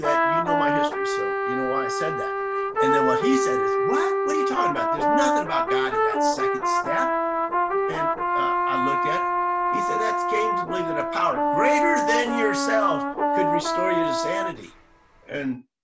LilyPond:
\new Staff \with { instrumentName = "trombone" } { \time 4/4 \tempo 4 = 132 e'4 d'4 g'2~ | g'2 a'4 g'4~ | g'2 f'8 e'8 d'4 | e'8 g'8 a'8 d'8 g'8 f'8 e'4~ |
e'8 f'8 g'8 e'8 f'2~ | f'2.~ f'8 e'8~ | e'4 d'2 cis'4~ | cis'4 d'4 e'2 | }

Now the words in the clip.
that. You know my history, so you know why I said that. And then what he said is, What? What are you talking about? There's nothing about God in that second step. And uh, I looked at it. He said, That came to believe that a power greater than yourself could restore you to sanity. And